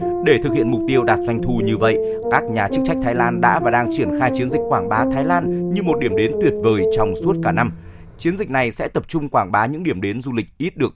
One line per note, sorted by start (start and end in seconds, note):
0.00 0.45 F4
0.46 0.91 E4
0.91 1.36 F4
1.36 1.57 F3
1.57 1.79 G3
1.79 2.22 A3
2.22 2.67 A#3
2.69 3.13 C4
3.13 3.58 F3
3.60 3.81 F4
3.81 4.03 E4
4.03 4.25 D4
4.26 4.48 C4
4.49 4.95 A#3
4.95 5.41 C4
5.41 5.85 F3
5.85 6.08 A#3
6.09 6.31 A3
6.32 6.76 G#3
6.76 7.20 A3
7.20 7.65 E3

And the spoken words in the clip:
Để thực hiện mục tiêu đạt doanh thu như vậy, các nhà chức trách Thái Lan đã và đang triển khai chiến dịch quảng bá Thái Lan như một điểm đến tuyệt vời trong suốt cả năm. Chiến dịch này sẽ tập trung quảng bá những điểm đến du lịch ít được